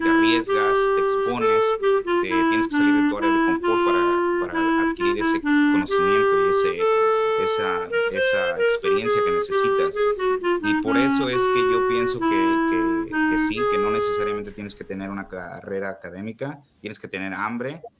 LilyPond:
\new Staff \with { instrumentName = "clarinet" } { \time 4/4 \tempo 4 = 133 e'4 g'2 a'4 | g'8 f'8 e'4 d'4 e'4 | f'2 e'4 f'8 e'8 | d'4 g'2 a'4~ |
a'4. ais'8 c''4 ais'8 g'8 | gis'4 g'4 gis'8 fis'8 f'8 dis'8 | cis'4 fis'2 e'4~ | e'4 dis'4 gis'2 | }